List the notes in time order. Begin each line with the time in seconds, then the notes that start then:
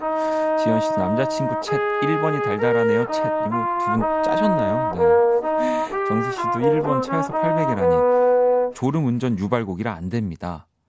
0.00 D#4
1.66 G#4
2.58 A#4
3.08 D#4
3.51 F4
4.00 D#4
4.96 A#3
5.42 D#4
5.91 G4
6.37 F4
6.60 A#3
6.85 C4
7.06 C#4
7.32 D#4
7.77 B3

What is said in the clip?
지현 씨도 남자친구 챗 1번이 달달하네요. 챗. 이거 두 분 짜셨나요? 네. 정수 씨도 1번 차에서 800이라니. 졸음 운전 유발곡이라 안 됩니다.